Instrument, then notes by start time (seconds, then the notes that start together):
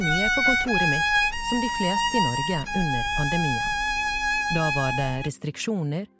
violin
0.00 F#5
0.68 G#5
1.32 A#5
2.66 G#5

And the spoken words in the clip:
mye på kontoret mitt som de fleste i Norge under pandemien. Da var det restriksjoner